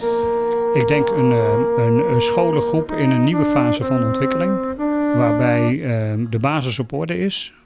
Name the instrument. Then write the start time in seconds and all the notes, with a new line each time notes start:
bassoon
0.00 A#3
2.87 D#4
3.31 D4
3.81 C4
4.77 D4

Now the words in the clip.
Ik denk een, eh, een, een scholengroep in een nieuwe fase van ontwikkeling. Waarbij eh, de basis op orde is.